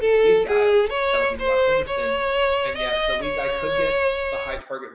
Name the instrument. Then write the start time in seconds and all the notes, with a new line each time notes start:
violin
0.00 A4
0.47 G#4
0.89 C#5
1.39 C5
1.86 C#5
2.75 D#5
3.21 C#5